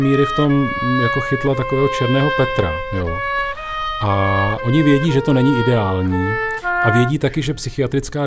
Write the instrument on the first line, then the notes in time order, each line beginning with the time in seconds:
oboe
0.00 D#5
0.48 C#5
1.52 C5
3.05 C#5
3.55 D#5
4.08 C#5
4.56 C5
5.07 A#4
6.10 A4
6.62 F4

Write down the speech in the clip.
míry v tom mm, jako chytla takového černého Petra. Jo. A oni vědí, že to není ideální a vědí taky, že psychiatrická